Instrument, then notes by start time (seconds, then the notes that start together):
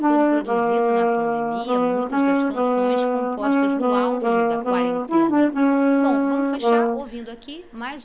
saxophone
0.00 D4
0.45 A#3
1.66 B3
2.10 C#4
2.54 B3
3.39 C#4
3.80 B3
4.21 A#3
4.64 B3
5.09 E4
5.29 D4
5.52 C#4
6.60 A#3